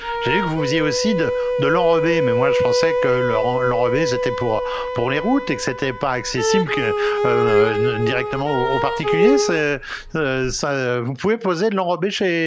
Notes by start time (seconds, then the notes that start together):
0.00 A#4
0.55 B4
6.36 A4
6.66 G#4
8.45 A#4
9.02 G#4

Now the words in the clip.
J'ai vu que vous faisiez aussi de, de l'enrobé, mais moi, je pensais que le- l'enrobé c'était pour pour les routes et que c'était pas accessible que, euh, directement aux, aux particuliers. Euh, ça, vous pouvez poser de l'enrobé